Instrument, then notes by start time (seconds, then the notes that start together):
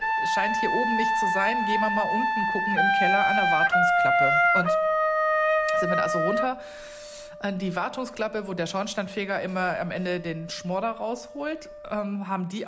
trumpet
0.00 A5
2.76 G5
3.71 F5
4.64 D#5
6.48 D5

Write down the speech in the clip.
scheint hier oben nicht zu sein. Gehen wir mal unten gucken im Keller an der Wartungsklappe. Und sind wir da also runter an die Wartungsklappe, wo der Schornsteinfeger immer am Ende den Schmorder rausholt, ähm, haben die